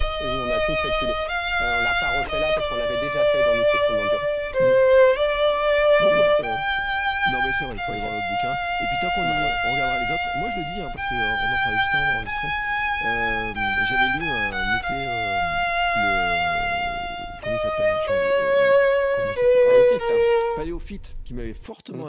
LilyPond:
\new Staff \with { instrumentName = "violin" } { \time 4/4 \tempo 4 = 93 dis''2 f''4. dis''8 | d''2. c''4 | d''2 g''2 | f''1~ |
f''4 g''2 gis''4~ | gis''4 g''4 gis''8 fis''8 f''4~ | f''2. dis''4 | cis''2 b'4 ais'4 | }